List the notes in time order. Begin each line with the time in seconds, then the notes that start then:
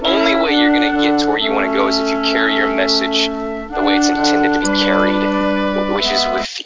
0.00 C#4 E4 A4 E5
0.45 D4 F#5
0.92 D3
1.39 A3 C#4 E5
3.68 D4 F#5
4.13 D3
4.60 G3 B4 D5
5.99 G#3 B3 E5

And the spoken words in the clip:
only way you're going to get to where you want to go is if you carry your message the way it's intended to be carried, which is with